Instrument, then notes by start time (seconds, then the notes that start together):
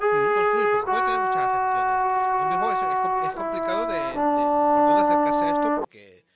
trombone
0.00 G#4
0.86 F#4
3.35 E4
4.14 D4